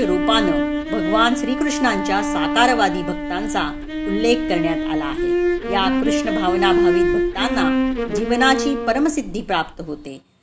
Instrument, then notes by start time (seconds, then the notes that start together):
viola
0.00 D4
0.85 D#4
1.29 D4
3.87 D#4
5.16 F4
5.63 A#3
5.82 C4
6.03 D4
6.24 D#4
6.46 F4
7.37 C4
7.97 A#3
8.09 G#3
8.20 A#3